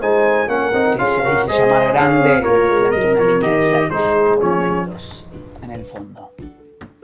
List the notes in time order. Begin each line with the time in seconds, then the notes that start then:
0.00 G#3 D#4 C5 G#5
0.47 A#3 C#4 A#4 F#5
0.72 C4 D#4
0.98 C#4 F4 G#4 F5
1.24 F#4 A#4
1.47 G#3 G#4 C5 D#5
1.97 C#4 C#5 F5
2.19 C4
2.40 F4 A#4 C#5
2.47 A#3
2.69 G#3
2.91 F#3 A#4 D#5
3.18 F3 C#5
3.40 D#3 G4 D#5
3.89 G#3 D#4 G#4 C5
4.40 F3 C#4 C#5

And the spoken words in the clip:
que se dice llamar grande y plantó una línea de seis por momentos en el fondo.